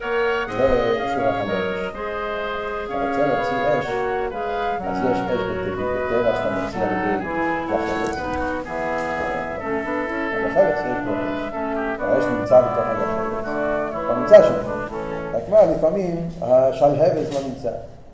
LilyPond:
<<
  \new Staff \with { instrumentName = "flute" } { \time 4/4 \tempo 4 = 125 fis''2 f''4 dis''4~ | dis''2 f''2 | fis''4 f''4 fis''4 cis''4 | dis''4 e''4 fis''4 gis''4 |
fis''2 e''2~ | e''2 fis''4 e''4~ | e''4 d''2 cis''4 | d''4 cis''4 b'4 a'4 | }
  \new Staff \with { instrumentName = "oboe" } { \time 4/4 cis''4 dis''4. cis''4. | c''2 cis''2~ | cis''4 b'4 ais'2 | b'2 a'4 gis'4 |
cis''4 b'8 fis'8 gis'2 | a'2. b'4 | a'8 g'8 fis'4 e'2 | fis'4 e'4. d'8 cis'4 | }
  \new Staff \with { instrumentName = "clarinet" } { \time 4/4 ais'4 gis'2 ais'4 | gis'1 | fis'4 gis'4 cis'4 fis'4~ | fis'4 b8 cis'8 dis'4 e'4~ |
e'4 dis'4 b2 | cis'8 d'8 e'8 cis'8 d'2 | cis'4 d'4 b4 a4~ | a2 gis4 e4 | }
  \new Staff \with { instrumentName = "bassoon" } { \time 4/4 ais4 c'4 cis'4 fis4 | gis2 cis'4 b4 | ais4 gis4 fis2 | b4 gis4 fis4 e4 |
a4 b4 e2 | a8 b8 cis'8 a8 d'4 gis4 | a4 b4 gis4 a4 | d4 e8 d8 e8 d,8 a,4 | }
>>